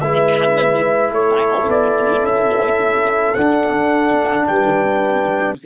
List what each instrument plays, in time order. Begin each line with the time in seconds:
0.00 tuba G#3, trombone E4, horn B4, trumpet E5
1.11 tuba A3, horn A4, trumpet C#5
1.67 tuba B3, trumpet D5
2.23 tuba C#4, trumpet E5
3.34 tuba D4, trombone D4, trumpet F#5
4.47 tuba G3, horn B4, trumpet G5